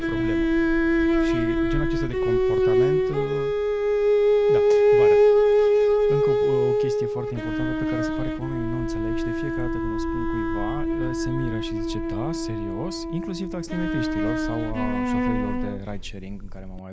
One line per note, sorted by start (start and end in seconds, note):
0.00 2.11 E4
2.11 3.12 F#4
3.12 7.33 G#4
7.36 8.39 D#4
8.39 13.66 E4
13.69 14.73 D#4
14.73 15.78 B3